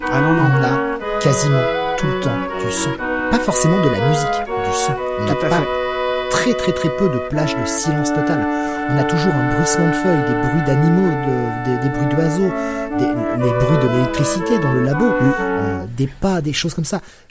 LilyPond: <<
  \new Staff \with { instrumentName = "flute" } { \time 4/4 \tempo 4 = 121 b'4 cis''4 dis''4 e''8 fis''8 | cis''2 b'4 dis''4 | f''4 fis''4 dis''2~ | dis''2~ dis''8. e''4 fis''16~ |
fis''1~ | fis''1~ | fis''4 e''4 fis''8 e''8 d''4 | e''8 d''8 cis''4 b'4 a'4 | }
  \new Staff \with { instrumentName = "oboe" } { \time 4/4 fis'2 b'2~ | b'4 ais'4 fis'4 b'4~ | b'4 cis''4 b'2~ | b'2~ b'8. a'4~ a'16~ |
a'1~ | a'1~ | a'2. b'4~ | b'4 a'4 fis'2 | }
  \new Staff \with { instrumentName = "clarinet" } { \time 4/4 dis'4 cis'4 gis'2 | fis'8 cis'8 fis'8 e'8 dis'4 fis'4 | gis'4 fis'2.~ | fis'2~ fis'8. e'4 d'16~ |
d'1~ | d'1~ | d'4 a4 d'8 e'8 fis'4 | e'2 d'4 cis'4 | }
  \new Staff \with { instrumentName = "bassoon" } { \time 4/4 b4 ais4 gis8 fis8 e4 | fis4 fis,4 b,4 b4 | ais8 gis8 ais4 b2~ | b2~ b8. cis'4 d'16~ |
d'4.~ d'16 d2~ d16~ | d1 | d'4 cis'4 d'4 b8 a8 | gis4 a4 b4 fis4 | }
>>